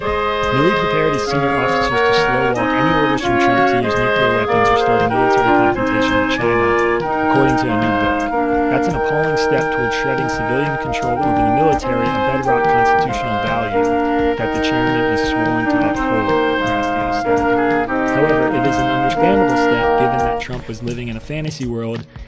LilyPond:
<<
  \new Staff \with { instrumentName = "flute" } { \time 4/4 \tempo 4 = 94 dis''2 f''4 fis''4 | gis''4 f''4 dis''4 f''4 | g''4 gis''2 g''4 | f''2 g''2~ |
g''4 f''8 g''4 gis''4 g''8~ | g''8 f''2 g''4.~ | g''2 f''2 | dis''4 f''2 g''4 | }
  \new Staff \with { instrumentName = "oboe" } { \time 4/4 c''2 cis''2 | dis''4 cis''4 c''4 d''8 c''8 | ais'4 c''4 d''4 ais'4 | c''4 ais'2.~ |
ais'2~ ais'8 c''4 g'8~ | g'8 c''4 ais'2~ ais'8~ | ais'4 c''2 ais'8 gis'8 | g'4 c''4 ais'2 | }
  \new Staff \with { instrumentName = "clarinet" } { \time 4/4 gis'2. ais'4 | dis'4 f'8 fis'8 gis'2 | g'8 f'8 dis'4 f'4 dis'4~ | dis'4 d'4 dis'2~ |
dis'1~ | dis'4. d'4 dis'4.~ | dis'2. d'4 | dis'2 d'4 ais4 | }
  \new Staff \with { instrumentName = "bassoon" } { \time 4/4 gis2 cis'8 c'8 ais4 | c'4 cis'4 gis4 ais4 | dis'8 d'8 c'4 ais4 dis'4 | gis4 ais4 dis2 |
dis'4. d'4 c'4 ais8~ | ais8 gis4 ais4 dis4. | dis'8 d'8 c'8 ais8 gis4 ais4 | c'8 ais8 gis4 ais4 dis4 | }
>>